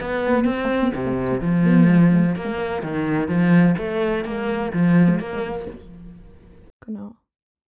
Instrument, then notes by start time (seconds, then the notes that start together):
cello
0.00 B3
0.44 C4
0.94 C3
1.41 F3
2.35 A#3
2.82 D#3
3.28 F3
3.77 A3
4.24 A#3
4.72 F3
5.19 A#3